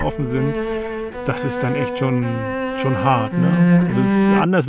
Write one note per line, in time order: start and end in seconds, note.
0.01 1.12 A3
1.12 2.22 B3
2.22 3.31 C4
3.31 3.86 F3
3.91 4.44 G3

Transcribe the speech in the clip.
offen sind, das ist dann echt schon, schon hart. Ne? Es ist anders,